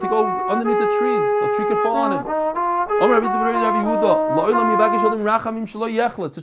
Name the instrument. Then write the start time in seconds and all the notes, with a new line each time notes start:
trombone
0.00 F#4
0.64 G#4
1.92 C#4
2.26 D#4
2.55 F4
2.89 G#4
3.23 F#4
3.53 F4
3.84 D#4
4.52 F4